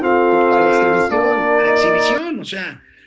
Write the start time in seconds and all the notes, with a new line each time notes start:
0.00 C4 F4 A4 F5
1.09 A#3 D4 A#4 D5
1.65 D#4